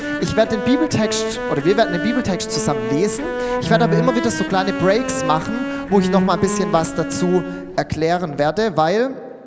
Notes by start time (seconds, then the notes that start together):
0.00 D4
0.24 C#4
0.45 B3
0.91 A3
1.35 B3
1.60 C#4
1.80 D4
2.28 A3
3.21 B3
3.63 E3
4.07 E4
4.29 D#4
4.51 C#4
4.96 C4
5.42 C#4
5.89 F#3
6.31 G#3
6.79 C#4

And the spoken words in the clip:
Ich werde den Bibeltext oder wir werden den Bibeltext zusammen lesen. Ich werde aber immer wieder so kleine Breaks machen, wo ich noch mal ein bisschen was dazu erklären werde, weil